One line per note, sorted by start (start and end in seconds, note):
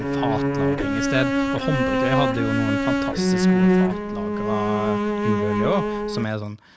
0.00 0.78 C#3
0.81 1.59 C#4
1.59 2.34 C4
2.34 3.12 C#4
3.16 3.90 F#3
3.90 6.24 G#3